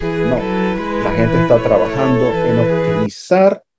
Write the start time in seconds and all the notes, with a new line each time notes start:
0.00 E3 E4 G#4 B4
0.38 F#3 A4
0.77 G#3 B4
1.13 E3
1.52 A3 C#5
1.92 A4
2.32 E3 B4
2.68 G#4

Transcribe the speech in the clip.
No, la gente está trabajando en optimizar